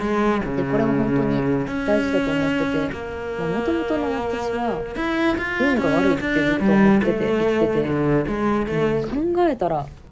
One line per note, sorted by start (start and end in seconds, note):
0.00 0.41 G#3
0.44 1.66 C#3
1.66 2.90 C#4
2.92 4.95 A#3
4.95 5.36 E4
5.37 5.77 F4
5.77 6.18 C#4
6.20 6.60 D4
6.60 7.01 G3
7.03 7.84 A3
7.84 8.25 D3
8.27 8.66 G#3
8.66 9.07 A3